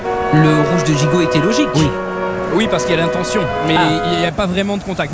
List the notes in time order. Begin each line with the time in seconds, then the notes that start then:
0.00 A#3 F#4 C#5 F#5
0.44 E5
0.90 B3 B4 D#5
1.75 F#3 A#4 C#5
2.60 B3 B4 D#5
3.46 G#3 G#4 F5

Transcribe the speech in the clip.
Le rouge de Gigot était logique. Oui. Oui, parce qu'il y a l'intention, mais Ah. il n'y a pas vraiment de contact.